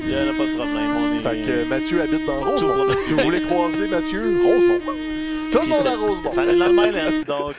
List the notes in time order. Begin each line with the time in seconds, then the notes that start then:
0.00 D#4
0.61 D4
1.24 D#4
2.41 G4
3.01 D#4
4.22 F4
4.79 D#4
6.32 F4
6.94 D#4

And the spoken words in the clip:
Il n'y en a pas de problème. On est, Fait que euh, Mathieu habite dans Rosemont. notre Si vous voulez croiser Mathieu, Rosemont. Tout le monde à Rosemont. Stéphane est dans le Myland, donc...